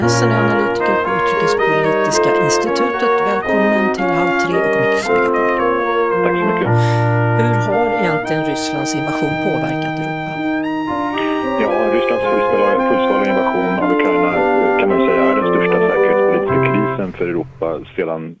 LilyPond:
<<
  \new Staff \with { instrumentName = "trumpet" } { \time 4/4 \tempo 4 = 113 ais'4. c''8 cis''4 dis''8 cis''8 | c''4 cis''4. dis''4 f''8~ | f''8 dis''4 f''8 dis''8 cis''4 c''8~ | c''8 ais'2 f''4 g''8~ |
g''1 | ais''2 gis''2 | g''2 f''2 | e''4 d''2 c''4 | }
  \new Staff \with { instrumentName = "horn" } { \time 4/4 f'2 ais'2 | f'4. ais'4 gis'8 fis'8 f'8~ | f'8 ais'4 f'2~ f'8~ | f'2~ f'8 ais'4.~ |
ais'1~ | ais'4 dis''8 cis''8 c''2~ | c''4. ais'8 a'4 g'4~ | g'4 a'4 g'2 | }
  \new Staff \with { instrumentName = "trombone" } { \time 4/4 cis'4. dis'8 f'4 dis'4~ | dis'4 cis'8 fis'4 dis'4 cis'8~ | cis'4. c'4. ais4 | a8 d'2. dis'8~ |
dis'1~ | dis'8 f'8 g'2 f'4~ | f'4 e'4 f'4 d'4 | c'4. b16 a16 b4 e'4 | }
  \new Staff \with { instrumentName = "tuba" } { \time 4/4 ais,4 ais4. gis8 g4 | a4 ais4. c'4 cis'8~ | cis'8 g4 a4 ais4 f8~ | f8 ais,2 ais4 dis'8~ |
dis'4. dis2 dis'8~ | dis'8 d'8 dis'8 c'8 f'4 gis8 ais8 | c'2 d'4 b4 | c'4 f4 g4 c4 | }
>>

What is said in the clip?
Essen är analytiker på Utrikespolitiska institutet. Välkommen till Halv tre och Mix Megapol. Tack så mycket. Hur har egentligen Rysslands invasion påverkat Europa? Ja, Rysslands fullskaliga invasion av Ukraina eh, kan man ju säga är den största säkerhetspolitiska krisen för Europa sedan,